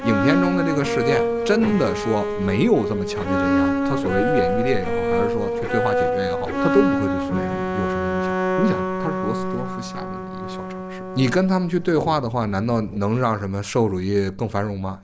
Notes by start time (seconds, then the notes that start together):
0.00 C#4
0.82 A#3
1.64 G#3
3.23 C#4
4.08 B3
4.84 A#3
5.67 B3
6.50 C#4
7.29 F#3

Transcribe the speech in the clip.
影片中的这个事件真的说没有这么强烈镇压，他所谓愈演愈烈也好，还是说去对话解决也好，他都不会对苏联有什么影响。你想，它是罗斯多夫下面的一个小城市，你跟他们去对话的话，难道能让什么社会主义更繁荣吗？